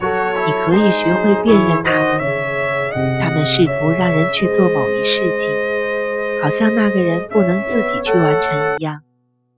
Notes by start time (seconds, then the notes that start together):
0.00 F#3 F#4 A4 C#5
0.35 E4
0.71 G#3 D#4 G#4 C5
1.11 F#3
1.46 E3 E4 C#5
1.83 D#3 F#4 C5 D#5
2.19 C#3 G#4 C#5 E5
2.90 C3 D#5 F#5
3.65 C#3 C#5 E5
4.36 G#3 C5 D#5
7.29 C#4 C#5 E5
7.69 B3
8.05 A3 A4 F#5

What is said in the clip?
你可以学会辨认它们。他们试图让人去做某一事情，好像那个人不能自己去完成一样。